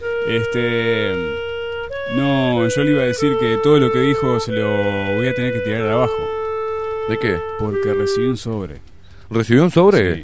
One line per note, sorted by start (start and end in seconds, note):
0.00 1.89 A#4
1.89 2.54 C#5
2.55 3.18 B4
3.18 4.47 A4
4.48 5.77 B4
5.77 7.70 A4
7.70 8.35 G4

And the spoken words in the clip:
Este, no, yo le iba a decir que todo lo que dijo se lo voy a tener que tirar abajo ¿De qué? porque recibí un sobre, ¿Recibió un sobre?